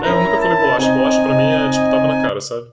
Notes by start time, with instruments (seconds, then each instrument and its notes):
0.00 tuba C#4, trombone E4, horn A#4, trumpet A#5
0.41 trumpet A5
0.77 tuba C4, trombone D#4, horn D#5, trumpet G#5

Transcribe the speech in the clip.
É, eu nunca falei bolacha. Bolacha pra mim é tipo tapa na cara, sabe?